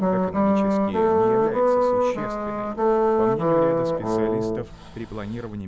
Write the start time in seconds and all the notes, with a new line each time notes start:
0.00 F#3
0.32 G3
0.92 A3
1.52 B3
2.14 G#3
2.76 A3
3.38 E3
4.00 A2